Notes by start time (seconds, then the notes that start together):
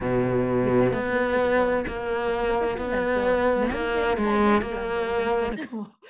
0.00 B2
0.92 B3
1.87 A#3
2.77 B3
3.70 A#3
4.17 G#3
4.61 A#3